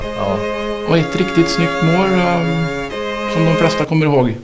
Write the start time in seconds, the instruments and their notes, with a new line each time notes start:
0.00 cello G#3, viola G#4, violin C5 D#5
0.97 cello C#4, violin C#5 F5
1.93 cello C#3
2.89 cello G#3, violin C5 D#5